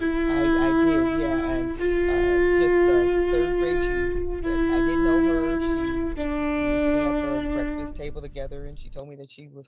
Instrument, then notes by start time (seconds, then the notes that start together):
viola
0.00 E4
1.78 F4
4.42 E4
6.15 D4